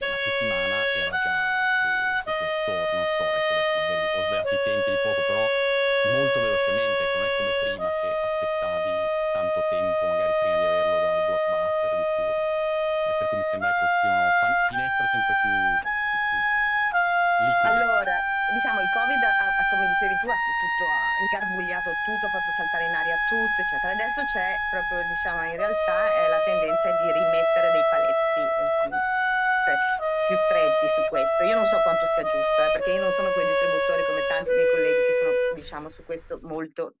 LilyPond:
\new Staff \with { instrumentName = "clarinet" } { \time 4/4 \tempo 4 = 54 cis''4 fis''4 dis''2 | cis''2. dis''4~ | dis''1~ | dis''16 f''4 g''4 gis''4 f''8.~ |
f''16 g''2 ais''4 gis''8.~ | gis''2. dis''4 | e''2 fis''4 dis''4 | e''4 dis''8 cis''4. b'4 | }